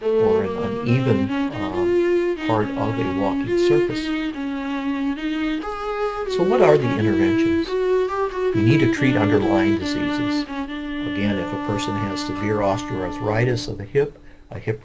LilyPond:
\new Staff \with { instrumentName = "viola" } { \time 4/4 \tempo 4 = 139 a4 ais4 c'4 cis'8 dis'8 | f'4. dis'8 cis'2 | f'4 dis'4 cis'2 | dis'4 gis'4. fis'4~ fis'16 cis'16~ |
cis'16 e'4. fis'4 g'8 fis'8 e'16~ | e'8. d'4 e'4 d'4~ d'16~ | d'16 cis'8 d'2.~ d'16~ | d'1 | }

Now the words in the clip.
or an uneven part of a walking surface. So what are the interventions? We need to treat underlying diseases. Again, if a person has severe osteoarthritis of the hip, a hip